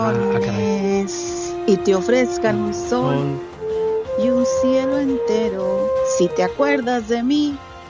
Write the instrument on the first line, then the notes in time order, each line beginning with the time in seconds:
horn
0.00 A#4
0.54 A4
0.79 G4
1.03 F4
3.58 A4
4.05 C5
5.05 A#4
5.55 C5
6.29 A#4
6.57 A4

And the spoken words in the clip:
ah, caray. y te ofrezcan un sol, Sol. y un cielo entero, si te acuerdas de mí,